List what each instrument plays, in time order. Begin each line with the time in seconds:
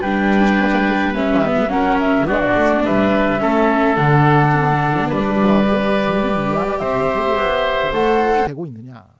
0.00 double bass G3, viola D4, oboe B4, flute G5
1.14 viola C#4, flute E5
1.44 viola B3
1.69 double bass F#3, viola C#4, oboe A#4, flute F#5
1.99 flute E5
2.25 double bass B3, viola D4, oboe F#4, flute D5
2.55 double bass A3
2.84 double bass G3, oboe B4, flute E5
3.39 double bass A3, viola C#4, oboe A4
3.95 double bass D3, viola D4, flute F#5
5.08 double bass G3, oboe B4, flute D5
5.67 viola G4
6.78 double bass C4, oboe C5, flute E5
7.36 double bass B3
7.92 double bass A3, viola A4, flute F#5